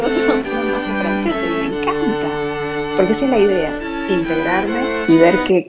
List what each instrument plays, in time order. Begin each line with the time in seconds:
0.00 cello A3, viola C4, violin A4 F#5
0.43 cello B3, viola D4, violin G4 G5
0.85 cello G3, violin B4
1.26 viola C#4, violin A4 E5
1.33 cello A3
1.68 cello D3, viola D4, violin F#5
3.41 cello D4
3.80 cello C#4, viola E4, violin A5
4.23 cello B3, violin B4 G5
4.65 cello A3, violin C5 F#5
5.07 cello B3, viola D#4, violin B4